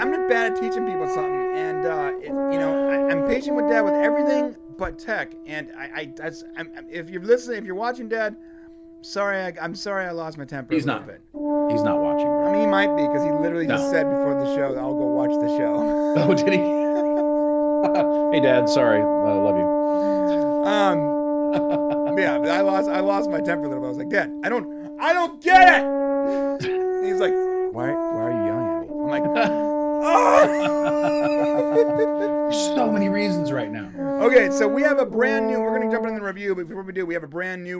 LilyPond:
\new Staff \with { instrumentName = "horn" } { \time 4/4 \tempo 4 = 53 fis'2 cis'4 d'4 | e'1~ | e'2 d'2 | cis'4 d'2.~ |
d'1~ | d'2~ d'8 cis'4 fis'8~ | fis'8 e'4 d'2~ d'8~ | d'2 cis'4 a4 | }